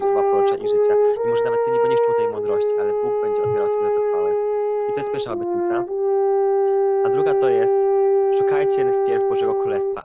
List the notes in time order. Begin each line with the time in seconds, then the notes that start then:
0.00 G4
0.59 G#4
1.16 A#4
2.33 G#4
5.29 F4
5.87 G4